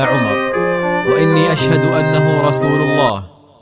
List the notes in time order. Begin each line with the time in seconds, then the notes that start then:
0.01 C4 D#4 D5 D#5
0.27 G4 C5
0.52 F3 G#4 D5
0.81 D4
1.03 G3 G4 B4
1.31 F4
1.56 C3 D#4 G4 C5
2.59 C4 D#5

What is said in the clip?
عمر وإني أشهد أنه رسول الله.